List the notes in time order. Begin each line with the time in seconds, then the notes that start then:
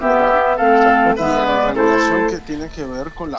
0.00 B3 G4 E5
0.56 A3 C4 A4 F5
1.16 G#3 B3 B4 E5
1.46 D5
1.74 A3 E4 A4 C5